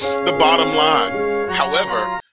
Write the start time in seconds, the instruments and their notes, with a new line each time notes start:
0.00 trombone C#4, tuba C#4, horn G#4, trumpet F5
0.39 tuba C4
0.72 tuba A#3, horn C#5
1.12 tuba G#3
1.47 tuba F#3, trombone F#4, trumpet A#5
1.87 trombone F4